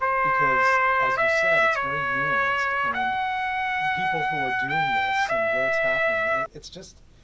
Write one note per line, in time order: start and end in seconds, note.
0.00 1.17 C5
1.17 1.75 E5
1.75 2.93 C#5
2.93 4.68 F#5
4.68 5.27 G5
5.28 6.46 E5